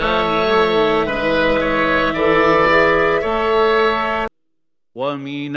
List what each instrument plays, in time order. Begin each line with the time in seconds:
0.00 bassoon A3, clarinet A4, oboe C#5, flute E5
1.06 bassoon G#3, oboe B4, clarinet B4
1.60 oboe C#5
2.13 bassoon E3, clarinet A4, oboe D5
2.69 clarinet G#4
3.21 bassoon A3, clarinet A4, oboe C#5